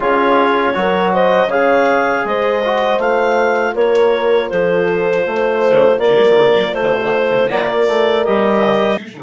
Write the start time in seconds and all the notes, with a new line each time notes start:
0.00 C#4 F4 G#4 C#5
0.73 F#3 F#4 A#4
1.13 C5 D#5
1.47 C#3 G#4 C#5 F5
2.24 G#3 C5 D#5
2.64 F#4
2.98 A3 F4 F5
3.73 A#3 A#4 C#5
4.49 F3 A4 C5
5.26 A3 C5
5.98 A#3 A#4 D5
6.73 A3 C5
7.50 A#3 A#4 D5
7.87 A3
8.24 G3 G4 D#5